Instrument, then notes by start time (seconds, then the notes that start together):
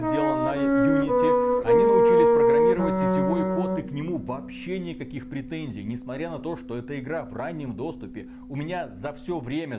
bassoon
0.00 D#4
0.53 C#4
1.06 B3
1.65 A#3
2.76 F#3
3.82 B3